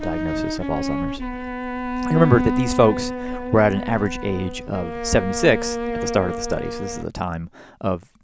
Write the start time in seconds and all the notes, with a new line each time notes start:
0.00 D#4
0.60 C#4
1.18 B3
4.71 A#3